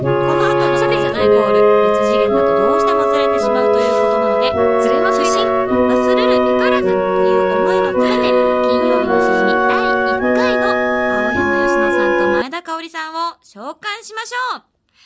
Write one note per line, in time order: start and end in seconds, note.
0.00 1.13 C#3
0.00 1.14 F4
0.00 1.14 G#4
0.00 1.14 C#5
1.14 2.30 G#3
1.14 4.53 G#4
1.14 2.30 C5
1.14 2.27 D#5
2.27 3.39 C#4
2.27 3.40 C#5
2.27 5.66 E5
3.39 4.52 G#3
3.39 4.53 B4
4.53 5.66 A#3
4.53 11.32 F#4
4.53 5.67 C#5
5.66 6.82 B3
5.66 6.81 B4
5.66 6.79 D#5
6.81 7.95 F#3
6.81 7.91 A#4
6.81 7.94 C#5
7.91 9.06 B3
7.91 9.04 B4
7.91 9.06 D#5
9.06 10.19 A#3
9.06 10.19 C#5
9.06 10.19 F#5
10.19 11.33 B3
10.19 11.34 D#5
10.19 12.42 G#5
11.33 12.42 C#4
11.33 12.42 F4
11.33 11.90 C#5
11.90 12.42 B4